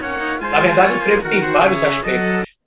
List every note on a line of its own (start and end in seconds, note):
0.00 0.40 A#3
0.00 0.19 C#4
0.00 0.41 C#5
0.00 0.40 F#5
0.19 0.37 D#4
0.37 0.81 G#3
0.37 1.19 F4
0.37 0.81 C5
0.37 1.22 G#5
0.81 1.24 A#3
0.81 1.01 C#5
1.01 1.21 C5
1.20 1.61 D#3
1.20 1.61 F#4
1.20 1.42 A#4
1.20 1.63 F#5
1.42 1.62 C5
1.61 2.02 C#3
1.61 2.03 G#4
1.61 2.03 C#5
1.61 2.05 E5
2.03 2.44 F#3
2.03 2.44 A4
2.03 2.44 D#5
2.03 2.44 F#5